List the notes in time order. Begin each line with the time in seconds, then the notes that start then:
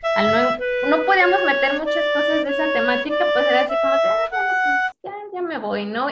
0.03 E5
0.58 B4
1.20 C#5
1.84 D5
2.45 C#5
3.08 D5
3.68 E5
4.30 F#5